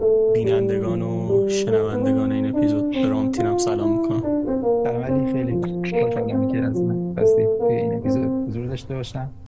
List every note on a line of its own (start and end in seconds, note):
0.00 0.42 A3
0.43 0.85 G3
0.85 1.27 F3
1.28 1.67 G3
1.67 1.88 A3
1.92 2.01 B3
2.01 2.53 C4
2.53 2.93 D4
2.93 3.36 C4
3.37 3.80 F4
3.80 4.22 E4
4.23 4.44 D4
4.46 4.62 C4
4.62 5.04 A#3
5.07 5.49 C4
5.50 5.92 F3
5.92 6.32 A#3
6.32 6.73 C4
6.73 7.16 F3
7.18 7.59 A3
7.59 8.01 A#3
8.04 8.46 C4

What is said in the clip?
بینندگان و شنوندگان این اپیزود. به رامتینم سلام می‌کنم. سلام علی خیلی خوشحالم که از من خواستی توی این اپیزود حضور داشته باشم.